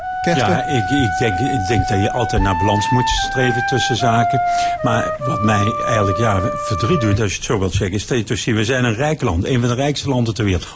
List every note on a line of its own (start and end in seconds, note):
0.00 2.38 F#5
2.38 3.16 A5
3.16 3.96 G5
3.99 4.77 F5
4.77 5.17 D#5
5.19 7.19 D5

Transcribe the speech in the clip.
Ja, ik, ik, denk, ik denk dat je altijd naar balans moet streven tussen zaken. Maar wat mij eigenlijk ja, verdriet doet, als je het zo wilt zeggen, is dat je toch ziet, we zijn een rijk land, een van de rijkste landen ter wereld.